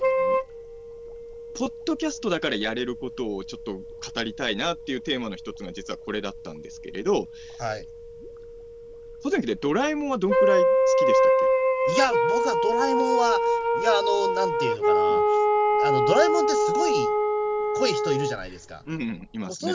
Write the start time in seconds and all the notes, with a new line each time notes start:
0.00 C5
0.43 A#4
10.28 C5
12.09 A#4
14.78 G#4